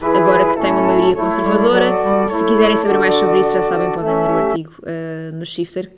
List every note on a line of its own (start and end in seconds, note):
0.00 0.55 E3
0.00 0.56 E4
0.00 0.54 G#4
0.00 0.55 B4
0.54 1.14 A2
0.54 1.13 C#4
0.54 1.11 E4
0.54 1.13 A4
1.14 1.43 A3
1.14 1.70 E4
1.14 4.28 A4
1.14 1.71 C#5
1.43 1.70 G3
1.70 1.99 F#3
1.70 2.27 F#4
1.70 2.28 D5
2.03 2.31 G3
2.28 2.86 A3
2.28 2.84 E4
2.28 2.83 C#5
2.83 4.00 D3
2.83 3.98 F#4
2.83 3.97 D5
4.00 4.56 A3
4.00 4.56 C#4
4.00 4.56 E5
4.29 4.56 G4